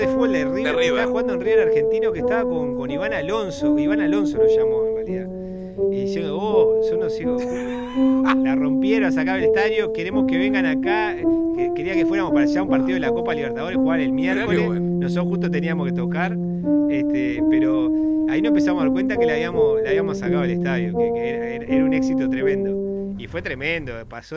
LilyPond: \new Staff \with { instrumentName = "tuba" } { \time 4/4 \tempo 4 = 83 c'4 b4 a4 b4 | cis'4 d'4 a4 fis4 | g4 a4 b4 c'4~ | c'4 a4 c'4 f'8 e'8 |
f'8 e'8 d'8 c'8 ais4 c'4 | f2. d'4 | dis'4. d'8 c'8 ais8 a8 g8 | f4 ais4 c'4 g4 | }